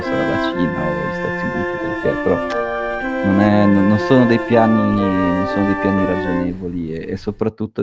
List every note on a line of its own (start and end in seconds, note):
0.00 0.51 C4
0.00 0.52 E4
0.00 1.98 C5
0.00 0.53 G5
0.51 1.50 F3
0.51 3.00 F4
0.51 2.48 A5
1.53 1.77 F4
1.77 2.01 E4
2.02 2.26 D4
2.02 3.01 D5
2.26 2.51 C4
2.48 3.00 A#3
2.48 3.48 G5
3.01 3.50 C4
3.01 3.50 E4
3.01 4.49 C5
3.49 3.98 F3
3.49 4.98 F4
3.49 4.98 A5
3.98 4.23 F4
4.25 4.50 E4
4.49 4.73 D4
4.49 6.23 D5
4.73 4.97 C4
4.97 5.22 A#3
4.97 5.97 G4
4.97 5.46 A#5
5.24 5.49 C4
5.46 6.49 D4
5.46 6.45 A5
5.99 6.49 F#4
6.23 6.47 C5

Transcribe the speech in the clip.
sarà la Cina o gli Stati Uniti, quello che è, però non, è, non, non sono, dei piani, non sono dei piani ragionevoli e, e soprattutto